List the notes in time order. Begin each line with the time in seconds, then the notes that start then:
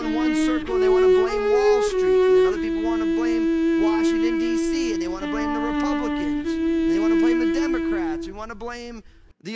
0.00 D#4
0.68 F#4
1.27 G#4
1.90 F#4
2.53 E4
5.20 D4
6.44 E4